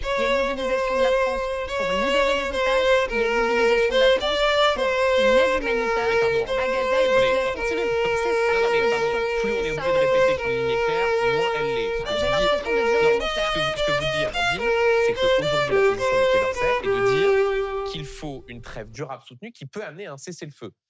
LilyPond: \new Staff \with { instrumentName = "violin" } { \time 4/4 \tempo 4 = 107 cis''4 c''2 cis''4~ | cis''8 c''4 ais'4. c''8 d''8~ | d''8 c''4. ais'4. c''8~ | c''4. ais'2~ ais'8~ |
ais'4. c''4 ais'4.~ | ais'4. d''4 ais'4 dis''8~ | dis''8 d''8 dis''8 f''8 ais'4 c''8 d''8 | g'8 c''4 b'8 g'2 | }